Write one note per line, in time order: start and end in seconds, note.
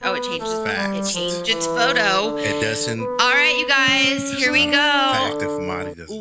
0.01 0.38 B3
0.38 0.75 A3
0.75 1.12 G3
1.13 1.48 F3
1.48 2.21 E3
2.21 2.95 D3
2.97 3.70 B3
3.70 4.43 C#4
4.43 5.18 D4
5.18 5.92 D3